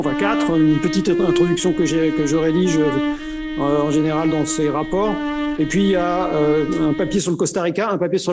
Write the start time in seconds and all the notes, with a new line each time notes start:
0.03 D4
0.53 D#4
1.07 F4
1.58 D#4
2.64 D4
3.18 D#4
5.04 D4
5.59 D#4